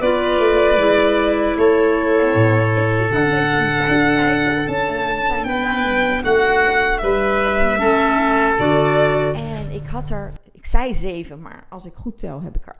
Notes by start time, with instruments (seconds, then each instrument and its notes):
0.00 tuba B3, clarinet F4, oboe B4, violin D5
0.38 tuba A3
0.77 tuba G#3, clarinet E4
1.56 tuba A3, oboe A4, violin C#5
2.34 tuba A2
3.10 tuba D3, clarinet D4, violin F#5
3.88 tuba D4
4.67 tuba C#4, violin A5
5.44 tuba B3, oboe B4, violin G5
6.22 tuba A3, oboe F#4, violin F#5
6.98 tuba G3, oboe B4, violin E5
7.78 tuba A3, clarinet C#4, oboe A4
8.58 tuba D3, clarinet F#4, violin D5